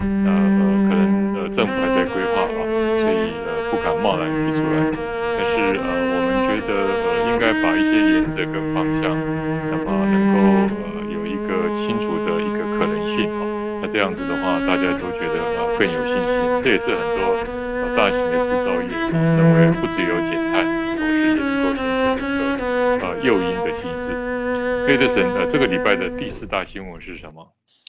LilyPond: \new Staff \with { instrumentName = "cello" } { \time 4/4 \tempo 4 = 73 g2 c'8 ais8 a4 | ais4 dis4 ais4 c'4 | ais4 dis'4 dis2 | g4 gis2.~ |
gis4~ gis16 cis'4 ais4 b8.~ | b16 ais4 b4.~ b16 e'16 e8. | e'4. dis'8 cis'8 c'8 cis'8 b8 | ais4 b2. | }